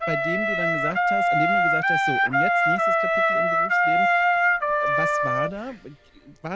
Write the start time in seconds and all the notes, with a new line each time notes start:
0.00 E5
0.94 F5
1.82 G5
2.32 F5
2.78 E5
3.69 F5
4.60 D5